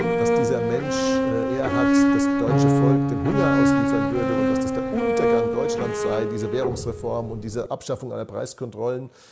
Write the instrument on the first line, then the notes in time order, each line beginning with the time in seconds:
double bass
0.00 A#3
0.81 C4
1.66 C#4
2.47 C#3
3.31 C#4
4.13 C4
4.96 A#3
5.80 G#3